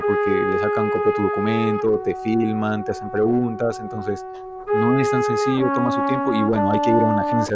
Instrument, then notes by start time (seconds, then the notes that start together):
trombone
0.00 G#4
1.86 F#4
4.67 G#4
5.57 C#4
6.54 D4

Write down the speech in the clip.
porque le sacan copia tu documento, te filman, te hacen preguntas. Entonces, no es tan sencillo, toma su tiempo y bueno, hay que ir a una agencia